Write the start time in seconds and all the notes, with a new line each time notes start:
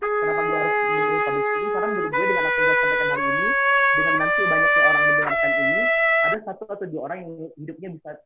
0.01 G#4
2.11 B4
3.16 C#5
4.18 D5
5.29 E5